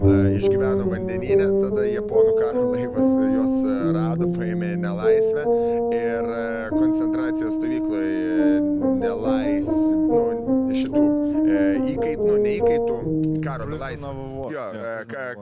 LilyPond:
\new Staff \with { instrumentName = "tuba" } { \time 4/4 \tempo 4 = 143 g,4 g4 fis4 g4 | gis4 a4 b4 c'4~ | c'4 e4 f2 | a4 ais2. |
dis'1 | d'4 c'8 ais8 c'8 d'8 dis'4 | ais4 c'4 d'4 dis'8 d'8 | c'8 ais8 gis4 ais4 dis4 | }